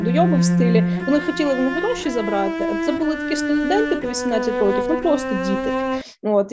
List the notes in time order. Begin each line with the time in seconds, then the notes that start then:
0.00 F3
1.00 F4
2.04 E4
3.01 D4
4.04 B3
5.02 C4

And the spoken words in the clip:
дойоби в стилі. Вони хотіли в них гроші забрати, а це були такі студенти по 18 років, ну просто діти. От